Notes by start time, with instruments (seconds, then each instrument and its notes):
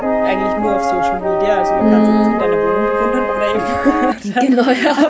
0.00 tuba C4, trombone D#4, flute G#4 D#5
0.60 trombone C#4, tuba C#4, flute F5
1.19 trombone D#4, flute G4 D#5
1.78 tuba C4, flute G#4
2.36 tuba G#3, trombone G#4, flute C5
3.52 tuba C#4, flute C#5 F5
3.84 tuba D#4, flute F#5